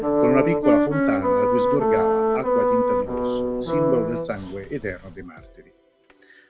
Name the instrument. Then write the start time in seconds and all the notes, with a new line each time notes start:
bassoon
0.00 D3
0.61 D4
0.89 C#4
1.21 B3
1.78 A3
2.42 B3
3.06 B2
3.65 E3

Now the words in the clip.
con una piccola fontana da cui sgorgava acqua tinta di rosso, simbolo del sangue eterno dei martiri.